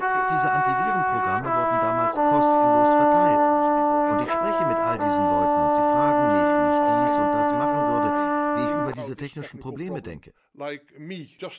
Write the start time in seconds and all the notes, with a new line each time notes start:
0.00 F#4
1.44 E4
2.15 D4
4.27 E4
4.98 D4